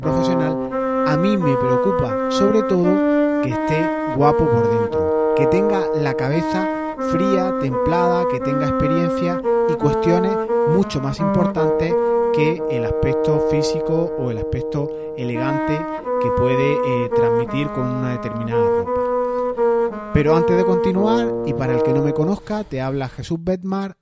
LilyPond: \new Staff \with { instrumentName = "bassoon" } { \time 4/4 \tempo 4 = 86 c4 c'4 b4 c'4 | d'4 dis'4 ais4 dis4~ | dis4 dis'4 c'4 b4 | c'4. ais8 a4 ais8 gis8 |
g8 dis8 ais4 dis2~ | dis2 dis'4 b4~ | b8 ais8 gis4. ais8 b4 | ais8 gis8 ais4 ais,4 dis4 | }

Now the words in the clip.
profesional, a mí me preocupa sobre todo que esté guapo por dentro, que tenga la cabeza fría, templada, que tenga experiencia y cuestiones mucho más importantes que el aspecto físico o el aspecto elegante que puede eh, transmitir con una determinada ropa. Pero antes de continuar, y para el que no me conozca, te habla Jesús Bedmar